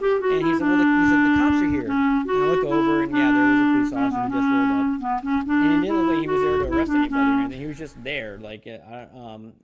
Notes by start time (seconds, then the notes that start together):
0.00 G4
0.20 F#4
0.40 E4
0.59 D4
1.85 C#4
2.25 F#4
2.66 E4
3.09 D4
3.91 C#4
4.10 B3
4.28 C#4
4.99 B3
5.22 C#4
5.45 D4
5.86 E4
6.24 F#4
6.67 E4
6.86 D4
7.07 C#4